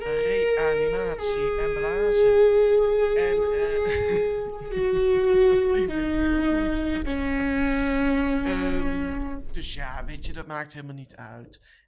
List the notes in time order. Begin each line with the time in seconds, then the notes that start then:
0.00 A#4
1.18 G#4
4.71 F#4
5.88 D#4
7.04 C#4